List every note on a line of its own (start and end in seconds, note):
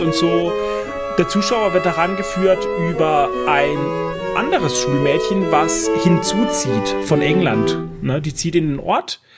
0.00 0.23 A#3
0.00 0.41 E4
0.00 0.43 C#5
0.00 0.44 C#5
0.24 0.43 A3
0.43 0.84 G#3
0.43 2.94 G#4
0.43 0.85 C5
0.43 0.84 D#5
0.84 2.50 C#4
0.84 2.51 C#5
0.84 3.31 E5
2.50 2.91 G#3
2.50 2.93 B4
2.93 3.32 A#3
2.93 3.75 F#4
2.93 3.54 C#5
3.31 3.74 B3
3.31 3.73 D#5
3.54 4.16 B4
3.74 4.15 E3
3.74 4.14 G#4
3.74 4.57 C#5
4.14 4.56 F#3
4.14 5.38 F#4
4.14 4.54 A#4
4.54 4.98 B3
4.54 5.78 B4
4.54 5.39 D#5
5.00 5.39 A3
5.39 5.81 G#3
5.39 6.22 E4
5.39 5.82 E5
5.81 6.02 A3
5.81 6.64 A4
5.81 6.23 C#5
6.04 6.23 G3
6.23 6.64 F#3
6.23 7.26 D4
6.23 6.65 D5
6.64 7.05 G3
6.64 7.05 G4
6.64 7.06 B4
7.06 7.47 D3
7.06 7.45 F#4
7.06 7.48 A4
7.26 7.46 C4
7.45 7.88 E3
7.45 7.89 B3
7.45 7.87 E4
7.45 7.90 G4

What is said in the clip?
und so. Der Zuschauer wird daran geführt über ein anderes Schulmädchen, was hinzuzieht von England. Ne? Die zieht in den Ort